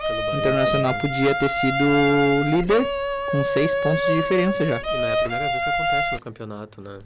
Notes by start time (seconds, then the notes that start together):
0.00 D#5
0.86 F5
2.68 C#5
4.83 D#5
5.29 F5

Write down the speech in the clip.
Pelo Bahia, Internacional podia ter sido líder com seis pontos de diferença já. E não é a primeira vez que acontece no campeonato, né?